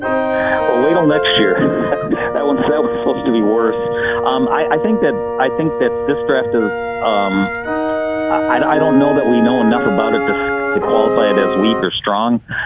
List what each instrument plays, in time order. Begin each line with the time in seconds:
0.00 tuba C4, trombone D#4, horn C5, trumpet G5
0.57 tuba A#3
1.06 tuba A3, trombone F4, trumpet F5
1.60 trumpet D#5
2.12 tuba A#3, horn A#4, trumpet D5
6.59 trumpet F5
7.63 trombone D#4, tuba D#4, trumpet F#5
8.70 tuba C4, horn G#4, trumpet G#5
9.74 trombone C#4, tuba C#4, trumpet F5
10.80 tuba G#3, trombone C4, trumpet D#5
11.34 horn F#4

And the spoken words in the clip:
Well, wait till next year. that one's that was supposed to be worse. Um, I, I think that I think that this draft is. Um, I, I don't know that we know enough about it to, to qualify it as weak or strong,